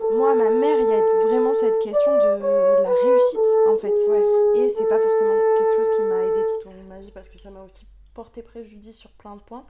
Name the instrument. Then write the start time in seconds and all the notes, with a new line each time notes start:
horn
0.00 A4
1.92 D5
2.40 C#5
2.86 B4
3.34 A4
3.83 G#4
4.75 A4